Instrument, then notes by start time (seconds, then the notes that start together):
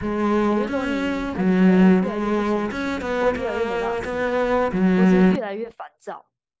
cello
0.01 G#3
0.67 C#4
1.37 F#3
2.03 G#3
2.71 C#4
3.01 B3
3.35 A#3
4.04 B3
4.72 F#3